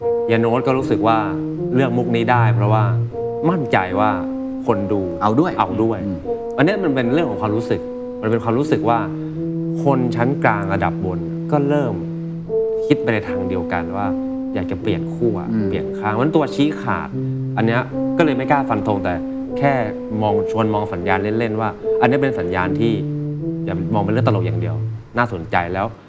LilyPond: \new Staff \with { instrumentName = "tuba" } { \time 4/4 \tempo 4 = 77 ais4 dis4 f4 ais,4 | ais4 c'4 cis'2 | ais4 b2 dis4 | e1 |
a4 b4 c'4 e8 f8 | g2 c4 c'4~ | c'4 b4 a4 gis4 | a4 d4 e4 a,4 | }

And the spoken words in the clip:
ยาโน้ตก็รู้สึกว่าเลือกมุกนี้ได้ เพราะว่ามั่นใจว่าคนดูเอาด้วยเอาด้วยอืมอันเนี้ยมันเป็นเรื่องของความรู้สึกมันเป็นความรู้สึกว่าคนชั้นกลางระดับบนก็เริ่มคิดไปในทางเดียวกันว่าอยากจะเปลี่ยนขั้วอืมเปลี่ยนข้างมันตัวชี้ขาดอันเนี้ยก็เลยไม่กล้าฟันธงแต่แค่มองชวนมองสัญญาณเล่นๆว่าอันเนี้ยเป็นสัญญาณที่อย่ามองเป็นเรื่องตลกอย่างเดียวน่าสนใจแล้ว